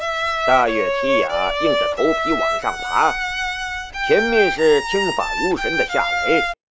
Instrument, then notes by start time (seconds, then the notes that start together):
violin
0.00 E5
0.66 C#5
1.29 D5
1.97 E5
2.61 F#5
3.93 G5
4.57 A#5
5.20 A5
5.56 G5
5.88 F5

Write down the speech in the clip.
大月提亚硬着头皮往上爬，前面是轻法如神的夏雷，